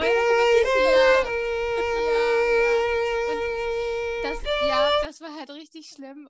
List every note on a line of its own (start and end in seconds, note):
0.01 0.63 A#4
0.63 1.24 C5
1.24 4.40 A#4
4.45 5.05 D5